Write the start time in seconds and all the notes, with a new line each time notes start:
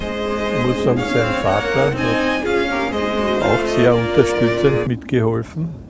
0.00 G#3 G#4 C5 D#5
0.96 C#4 C#5 F5
1.21 C4
1.44 A#3 A#4 F#5
1.92 C4 D#4 D#5 G#5
2.42 C#4 F4 G#4 F5
2.70 G4 A#4
2.89 G#3 G#4 C5 D#5
3.18 F#4
3.40 F4 F5
3.46 A3
3.65 D#5
3.90 A#3 A#4 D5
4.37 A#2
4.62 G#4